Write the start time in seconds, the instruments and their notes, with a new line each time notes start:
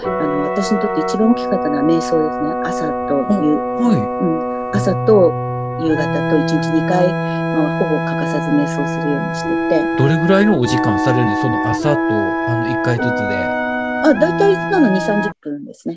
0.00 tuba F#3, trombone F#4, horn B4, trumpet E5
0.61 horn A#4
1.19 tuba B3, horn B4, trumpet D#5
4.73 tuba B2
5.87 tuba E3, trombone E4, trumpet G#5
9.43 tuba E4
10.62 tuba D#4, trombone F#4, trumpet A5
11.77 tuba E4, trombone E4, trumpet G#5
12.98 tuba B3, trombone D#4, trumpet F#5
14.14 tuba E3, trombone E4, trumpet G#5
14.73 trombone D#4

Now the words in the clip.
あの、私にとって一番大きかったのは瞑想ですね。朝と夕、はい。うん、朝と 夕方と1日2回、まあ、ほぼ欠かさず瞑想するようにしてて、どれぐらいのお時間されるねその朝とあの1回ずつで。あ、大体なの2、30分ですね。